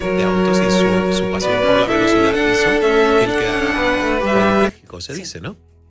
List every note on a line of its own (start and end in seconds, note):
0.00 1.42 F#3
0.00 1.86 F#4
0.00 1.40 A#4
0.00 1.40 C#5
1.40 1.63 B3
1.40 1.87 B4
1.40 1.87 D5
1.63 1.86 C#4
1.86 2.12 D4
1.86 2.33 E4
1.86 3.75 A4
1.86 2.33 E5
2.14 2.36 C#4
2.33 2.81 D4
2.33 2.82 D4
2.33 2.80 F#5
2.81 3.27 A3
2.81 3.25 C#4
2.81 3.28 E5
3.25 3.48 D4
3.25 4.19 D4
3.25 4.22 F#5
3.51 3.75 C#4
3.75 3.99 B3
3.75 4.69 B4
4.00 4.22 A3
4.19 4.69 G3
4.19 4.66 G4
4.26 4.69 E5